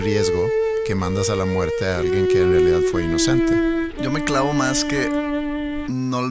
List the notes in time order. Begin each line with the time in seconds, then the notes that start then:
0.00 A4
1.00 A#4
1.96 F#4
2.92 E4
3.96 D4